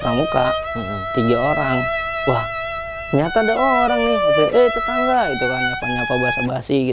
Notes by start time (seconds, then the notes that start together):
0.00 D#5
0.65 E5
3.24 F#5
3.57 E5
3.87 D5
4.52 E5
5.17 F#5
5.81 G#5